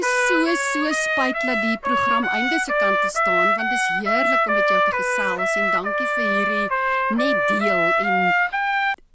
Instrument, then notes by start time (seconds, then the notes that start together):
trumpet
0.01 B4
0.45 C#5
0.90 D#5
1.34 E5
1.83 C#5
2.23 F#5
2.68 D5
3.14 E5
3.58 F#5
4.04 E5
4.47 D5
4.92 B4
5.37 E5
5.83 D5
6.70 C5
7.17 D5
7.60 E5
8.04 F5
8.52 G5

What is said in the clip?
is so so spyt dat die program einde se kant te staan want dit is heerlik om met jou te gesels en dankie vir hierdie net deel en